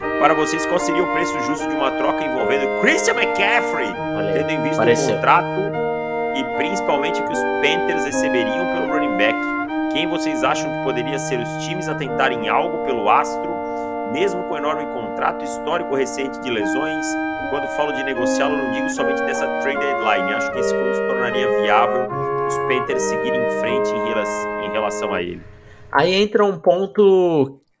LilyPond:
<<
  \new Staff \with { instrumentName = "trumpet" } { \time 4/4 \tempo 4 = 76 dis''4 f''4 g''4 f''4~ | f''4 g''2~ g''16 f''8.~ | f''4~ f''16 g''4 gis''8 g''8 f''8.~ | f''16 g''2. f''8.~ |
f''1~ | f''4 g''2 gis''4 | g''4 f''4 dis''2 | cis''4 dis''4 c''2 | }
  \new Staff \with { instrumentName = "horn" } { \time 4/4 ais'2. c''4 | ais'1~ | ais'8. gis'8 g'4 c''4. ais'16~ | ais'1~ |
ais'1~ | ais'2. c''4 | cis''2~ cis''8. ais'16 c''4 | gis'4 ais'4 gis'2 | }
  \new Staff \with { instrumentName = "trombone" } { \time 4/4 g'4 f'4 dis'2 | d'4 dis'2.~ | dis'16 d'2 dis'4 f'8.~ | f'16 dis'2. d'8.~ |
d'1~ | d'4 dis'2. | cis'8 dis'8 f'8 cis'8 ais'4 gis'8 fis'8 | f'4 dis'2. | }
  \new Staff \with { instrumentName = "tuba" } { \time 4/4 dis'4 d'4 dis'4 gis4 | ais4 dis2~ dis16 ais8.~ | ais4~ ais16 b4 c'4 d'8.~ | d'16 dis'4 dis2 ais8.~ |
ais1~ | ais4 dis'4 cis'4 c'4 | ais4 gis4 g4 gis4 | cis4 g4 gis2 | }
>>